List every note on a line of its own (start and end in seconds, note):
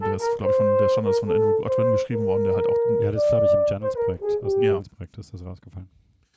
0.00 0.19 A4
0.19 0.40 A#4
0.43 1.04 C5
1.04 1.25 A#4
1.25 1.66 A4
1.66 2.08 C5
2.11 3.14 A#4
3.14 3.77 D5
3.81 3.95 C5
3.95 4.16 A#4
4.21 4.42 G#4
4.43 4.81 G4